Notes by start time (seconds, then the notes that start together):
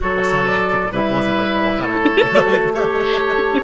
0.00 F#3 F#4 A4 C#5
0.46 D5
0.91 G3 E4 B4 E5
1.81 A3 A4 C#5
2.28 F#4
2.73 G4 A4 C#5